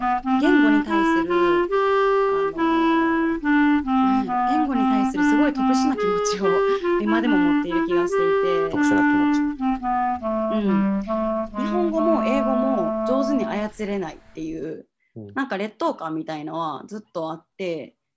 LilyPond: \new Staff \with { instrumentName = "clarinet" } { \time 4/4 \tempo 4 = 141 b8 c'8 d'4 e'4 f'4 | g'2 e'2 | d'4 c'4 b4 c'4 | d'4 c'4 gis'4 g'4 |
f'8 e'8 d'4 e'8 f'8 g'4~ | g'8 d'2 c'8 b4 | a4 g4 a4 gis4 | a1 | }